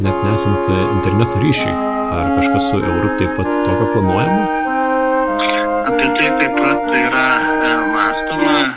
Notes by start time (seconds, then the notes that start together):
0.00 C#3 F4 G#4 C#5
1.54 G#3 C4 D#5
2.15 C#4 F5
2.78 C4 D#4 G#5
3.41 D4 F4 A#4
4.00 D#4 G5
4.64 C4 C5
5.26 G#3 F5
5.86 A#3 D4 A#4
6.18 C4 D#4
6.50 D4 F4
6.79 A#3 D4
7.09 D#4 G5
7.43 D#3
8.03 D#4
8.34 D4 F4